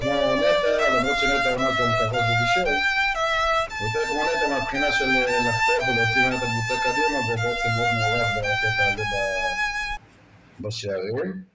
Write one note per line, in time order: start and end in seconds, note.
0.01 0.78 D5
0.78 1.03 E5
1.03 1.56 F5
1.57 2.10 E5
2.13 2.65 F5
2.65 3.14 G5
3.14 3.67 E5
3.70 4.74 A5
4.74 5.26 G5
5.26 5.79 A5
5.79 6.31 G5
6.31 7.36 A5
7.36 8.42 F5
8.43 8.95 G5
8.97 9.97 G#5